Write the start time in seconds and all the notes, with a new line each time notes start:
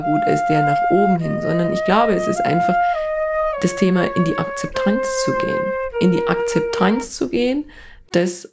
0.00 F5
1.19 D#5
2.35 F5
2.94 D#5
3.52 C#5
4.73 C5
5.91 A#4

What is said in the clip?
gut als der nach oben hin, sondern ich glaube, es ist einfach das Thema in die Akzeptanz zu gehen. In die Akzeptanz zu gehen, das,